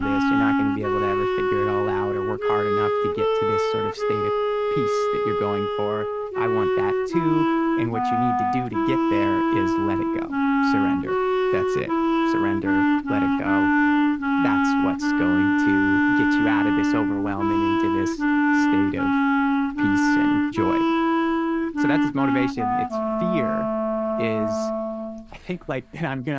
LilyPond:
\new Staff \with { instrumentName = "clarinet" } { \time 4/4 \tempo 4 = 76 cis'4 fis'2 gis'4 | a'4 gis'2. | fis'4 e'4 b4 e'4~ | e'4 cis'4 fis'4 e'4 |
d'8 cis'8 d'4 cis'4 d'4~ | d'2 e'4 d'4 | cis'4 d'4 e'4. d'8 | cis'8 b8 a2. | }